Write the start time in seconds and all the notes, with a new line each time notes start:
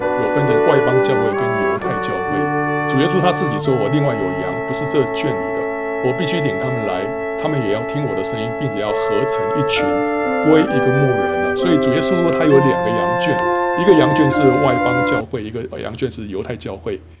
0.00 B3 D4 F#4 B4
0.46 A3
0.88 G3 G4
1.32 E4 C#5
1.80 F#3 F#4 A4 D5
2.27 D3
3.62 A3 C#4 E5
8.84 A4 C#5
9.74 D4 D5 F5
10.24 C4
10.66 B3 G4 G5
11.57 C4 C5 E5
12.49 F3 F4 A5
13.40 F4
13.85 D#4
14.31 D4 F5
14.76 B4